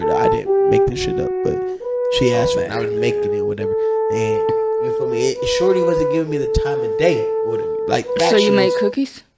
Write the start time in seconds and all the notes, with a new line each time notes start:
0.00 A4
0.45 G4
0.89 F#4
1.80 B4
2.71 G#4
3.57 A4
5.34 B4
6.26 A4
8.04 B4